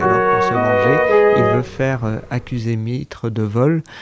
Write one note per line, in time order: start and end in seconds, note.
0.00 0.54 F#3
0.00 1.07 F#4
0.00 0.52 A#4
0.00 0.54 C#5
0.52 0.81 B3
0.52 1.59 B4
0.52 1.61 D#5
0.83 1.06 A#3
1.06 1.33 G#3
1.06 1.63 G#4
1.37 1.63 F#3